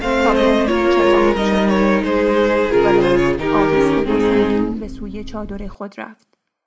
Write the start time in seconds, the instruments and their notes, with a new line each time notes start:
0.00 cello A3, viola C4, violin C5 F5
0.35 violin D#5
0.66 cello A#3, viola F4, violin A#4 C#5
1.04 cello G#3
1.35 cello G3, viola D#4, violin D#5
1.68 violin C#5
2.02 cello G#3, violin G#4 C5
2.71 cello C#3, viola F4, violin A#4
3.01 violin C5
3.17 violin C#5
3.38 cello D#3, viola D#4, violin G4 A#4
3.73 viola C#4
4.03 cello G#2, viola C4, violin D#4 G#4